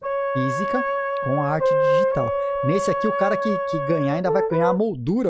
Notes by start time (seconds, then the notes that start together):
0.02 C#5
1.59 C5
2.11 C#5
4.26 A4
4.50 B4